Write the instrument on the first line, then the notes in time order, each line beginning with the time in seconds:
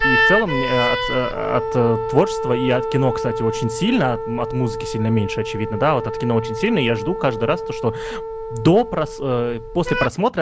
oboe
0.00 A4
0.47 B4
1.33 A4
9.85 B4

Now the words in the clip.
И в целом от, от э, творчества и от кино, кстати, очень сильно, от, от музыки сильно меньше, очевидно, да, вот от кино очень сильно, и я жду каждый раз то, что до прос... Э, после просмотра